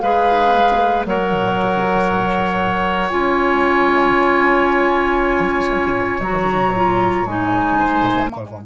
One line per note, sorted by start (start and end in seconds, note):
0.00 1.05 G#3
0.00 1.05 G#4
0.00 1.06 B4
0.00 1.03 F5
1.05 3.12 F#3
1.05 3.10 A#4
1.05 7.78 C#5
1.05 3.09 F#5
3.09 6.20 C#4
3.09 6.20 F4
3.09 6.19 G#5
6.20 7.23 F#3
6.20 6.74 F#4
6.20 7.26 A#5
6.75 7.27 F4
7.25 8.29 G#3
7.25 8.30 D#4
7.25 8.29 G#5
7.78 8.30 C5